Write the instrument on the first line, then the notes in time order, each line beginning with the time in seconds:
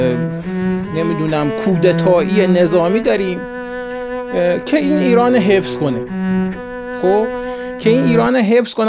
cello
0.00 E3
0.45 F#3
0.84 G#3
1.31 A3
1.73 E3
2.17 F#3
2.62 G#3
2.83 A3
3.07 B3
4.79 F#3
5.20 B2
6.08 F#3
6.54 B3
7.82 E3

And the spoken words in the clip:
نمی‌دونم کودتایی نظامی داریم که این ایران حفظ کنه. خب که این ایران حفظ کنه.